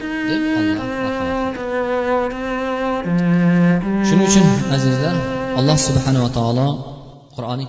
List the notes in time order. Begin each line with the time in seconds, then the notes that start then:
0.00 D#4
0.77 C4
1.55 B3
2.31 C4
3.04 F3
3.82 G3
4.59 C4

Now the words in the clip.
deb olloh marhamat qilyapti shuning uchun azizlar alloh subhanava taolo qur'oni